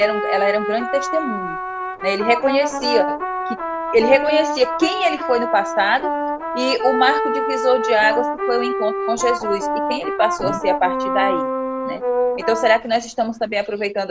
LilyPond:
\new Staff \with { instrumentName = "trombone" } { \time 4/4 \tempo 4 = 150 gis'2 fis'2~ | fis'4 g'8 e'8 cis'8 d'16 cis'16 d'4 | fis'4 e'4 d'4. e'8 | fis'4 e'2 d'4 |
e'4 a'2. | d'4 g'2 f'8 e'8 | d'4 g'8 f'8 e'8 d'8 c'4~ | c'2 b4 e'4 | }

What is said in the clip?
era um, ela era um grande testemunho. Né? Ele reconhecia que ele reconhecia quem ele foi no passado e o marco divisor de águas que foi o encontro com Jesus e quem ele passou a ser a partir daí, né? Então, será que nós estamos também aproveitando